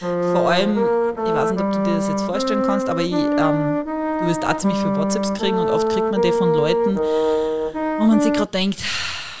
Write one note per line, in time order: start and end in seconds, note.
0.01 0.74 F3
0.74 1.12 A#3
1.15 1.54 A3
1.54 2.31 G3
2.31 3.08 C4
3.10 3.85 D4
3.85 4.62 D#4
4.62 5.38 G3
5.38 6.14 A3
6.14 6.91 A#3
6.94 7.71 D#3
7.73 8.10 D#4
8.10 8.46 D4